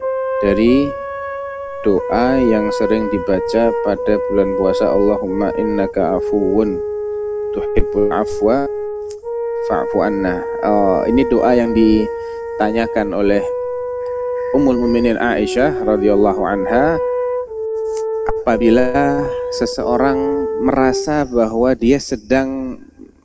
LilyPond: \new Staff \with { instrumentName = "horn" } { \time 4/4 \tempo 4 = 91 c''4 cis''2 b'4~ | b'4 ais'4 b'2 | ais'4 gis'2.~ | gis'2 ais'2~ |
ais'1 | b'2. fis'4~ | fis'4 b'4. a'4. | b'2 a'4. g'8 | }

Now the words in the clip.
dari doa yang sering dibaca pada bulan puasa Allahumma innaka afuwun tuhibbul afwa fa'fu anna. Oh, ini doa yang ditanyakan oleh Ummul Mukminin Aisyah radhiyallahu anha apabila seseorang merasa bahwa dia sedang